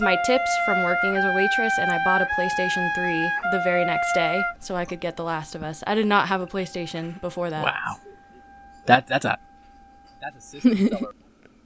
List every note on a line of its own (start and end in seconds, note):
0.00 1.13 F5
1.14 2.27 G5
2.27 3.41 G#5
3.42 4.54 F5
4.54 11.05 G5